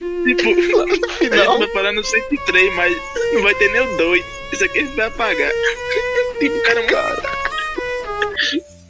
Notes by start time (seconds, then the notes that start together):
0.01 F4
1.15 A#4
2.02 C5
2.35 C#5
3.17 A#4
3.47 C5
4.03 C#5
5.19 B4
5.47 A#4
5.75 B4
6.34 A#4
6.92 D#5
7.23 C#5
7.51 D#5
7.75 B4
8.04 G#4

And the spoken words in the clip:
Tipo, lá no final. A gente vai falar no 103, mas não vai ter nem o 2. Isso aqui a gente vai apagar. tipo, cara, muito... Caraca.